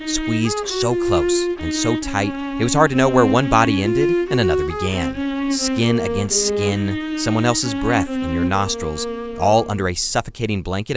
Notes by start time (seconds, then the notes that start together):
0.00 D#4
0.44 G#4
0.69 F#4
0.89 F4
1.58 D#4
2.01 C#4
2.92 C4
3.36 C#4
3.83 F4
4.27 F#4
4.69 G#4
4.93 C4
5.14 C#4
5.58 C4
5.82 A#3
6.30 G#3
6.71 D#4
7.62 C#4
8.06 C4
8.51 A#3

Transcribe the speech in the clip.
squeezed so close and so tight it was hard to know where one body ended and another began. Skin against skin, someone else's breath in your nostrils, all under a suffocating blanket